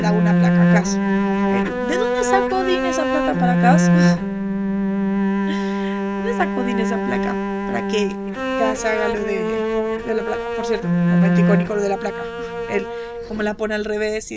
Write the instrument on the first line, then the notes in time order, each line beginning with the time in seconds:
cello
0.00 F3
0.83 G3
1.68 B3
2.51 C4
3.33 F3
4.17 G3
8.34 C4
8.75 A#3
9.17 A3
10.00 A#3
10.82 F3
11.66 A#3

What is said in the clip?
da una placa a Cass. Eh, ¿De dónde sacó Dean esa placa para Cass? ¿Dónde sacó Dean esa placa? Para que Cass haga lo de, de la placa. Por cierto, momento icónico lo de la placa. Él como la pone al revés y